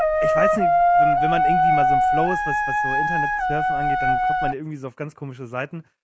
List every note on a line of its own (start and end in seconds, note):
0.00 0.57 D#5
0.58 1.14 F5
1.14 2.26 F#5
2.26 3.39 G#5
3.39 4.52 F#5